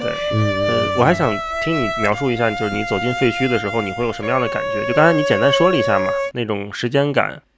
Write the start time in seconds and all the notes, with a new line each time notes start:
0.00 D5
1.06 E5
2.12 F5
4.22 C#5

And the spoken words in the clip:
对，嗯我还想听你描述一下，就是你走进废墟的时候，你会有什么样的感觉？就刚才你简单说了一下嘛，那种时间感，